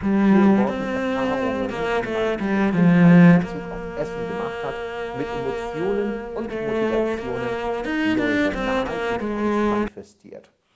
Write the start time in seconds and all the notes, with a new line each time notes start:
0.02 G3
0.67 C4
1.69 A#3
2.05 A3
2.39 G3
2.73 F3
3.42 A#3
6.49 A3
7.18 A#3
7.84 D#4
8.18 D4
8.54 C4
8.86 A#3
9.19 G#3